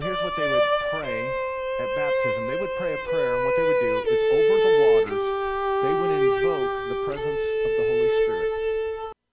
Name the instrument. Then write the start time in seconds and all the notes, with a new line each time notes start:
violin
0.01 D5
1.03 C5
3.06 B4
4.05 A4
5.09 G4
7.15 A4